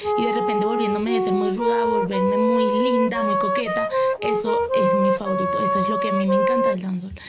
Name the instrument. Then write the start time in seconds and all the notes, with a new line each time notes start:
saxophone
0.00 G#4
1.03 F#4
1.55 A#4
2.10 B4
3.11 C#5
3.64 D#5
3.90 C5
4.18 G#4
4.42 A#4
4.67 C5
5.23 C#5
6.25 C5